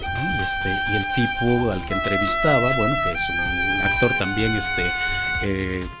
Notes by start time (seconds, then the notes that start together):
0.02 G5
1.89 E5
3.14 G5
4.21 F#5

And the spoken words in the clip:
Y, este, y el tipo al que entrevistaba, bueno, que es un actor también, este, eh,